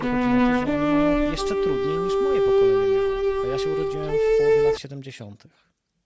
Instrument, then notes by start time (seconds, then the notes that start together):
viola
0.01 B3
0.66 D4
1.36 G4
4.08 A4